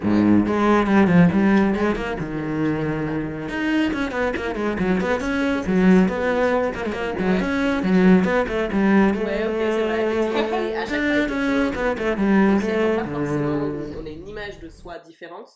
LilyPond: \new Staff \with { instrumentName = "cello" } { \time 4/4 \tempo 4 = 138 gis,4 gis4 g8 f8 g4 | gis8 ais8 dis2. | dis'4 cis'8 b8 ais8 gis8 fis8 b8 | cis'4 fis4 b4. ais16 gis16 |
ais8 fis8 cis'4 fis4 b8 a8 | g4 a2.~ | a4 d'4 cis'4 b8 a8 | g4 a4 d2 | }